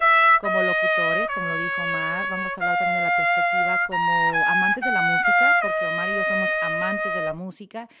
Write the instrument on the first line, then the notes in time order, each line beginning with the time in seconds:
trumpet
0.00 E5
0.44 D#5
1.28 C#5
2.59 F5
3.91 A#5
4.32 G#5
4.81 F#5
5.24 F5
5.61 D#5